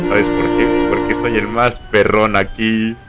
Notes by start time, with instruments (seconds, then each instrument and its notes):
0.00 cello A#2, viola F3, violin D4 A#4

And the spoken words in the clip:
¿Sabes por qué? Porque soy el más perrón aquí.